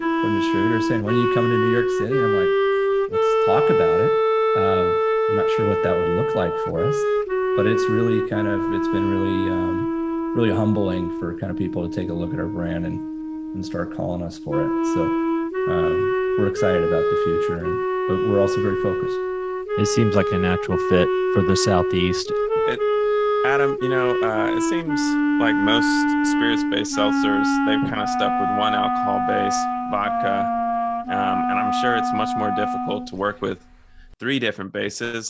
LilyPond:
\new Staff \with { instrumentName = "clarinet" } { \time 4/4 \tempo 4 = 58 e'4 fis'4 g'4 a'4~ | a'2~ a'8 gis'8 fis'4 | e'2. dis'4~ | dis'2 e'4 fis'4 |
gis'4 fis'2 gis'4 | fis'4. gis'16 a'16 gis'4 fis'8 e'8 | d'2 cis'4 b4~ | b4 ais4 b2 | }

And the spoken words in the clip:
from distributors saying, when are you coming to New York City? And I'm like, let's talk about it. Um, I'm not sure what that would look like for us, but it's really kind of it's been really um, really humbling for kind of people to take a look at our brand and and start calling us for it. So um, we're excited about the future, and but we're also very focused. It seems like a natural fit for the southeast. It, Adam, you know, uh, it seems like most spirits-based seltzers, they've kind of stuck with one alcohol base, vodka, um, and I'm sure it's much more difficult to work with three different bases.